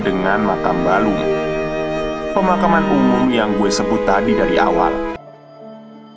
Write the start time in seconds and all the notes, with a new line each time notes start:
0.00 D#3 A#3 G4 D#5
2.34 G3 D#4 A#4
3.27 G#3 G#4 B4
4.23 E4